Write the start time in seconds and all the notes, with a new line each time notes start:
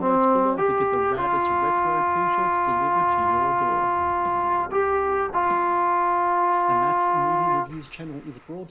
0.00 C4
0.57 G4
1.17 F4
4.71 G4
5.33 F4